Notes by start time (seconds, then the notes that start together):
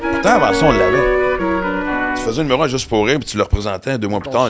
0.00 C#4 E4 A#4 G#5
0.22 B3 D4 B4 F#5
0.46 A#3 C#4 C#5
0.70 F#4 E5
0.92 B3 D5
1.18 B4
1.38 F#3 E4 A#4 C#5
1.62 D4 B4
1.85 B2 F#4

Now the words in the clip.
Pourtant, avant ça, on l'avait. Tu faisais un numéro juste pour rire, puis tu le représentais deux mois plus tard,